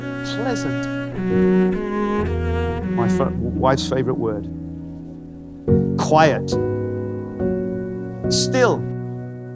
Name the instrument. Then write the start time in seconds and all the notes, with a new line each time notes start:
cello
0.00 C#4
1.17 F#3
1.74 G#3
2.26 A#3
2.81 F#3
3.37 C#4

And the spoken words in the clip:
pleasant. My wife's favorite word. Quiet, still,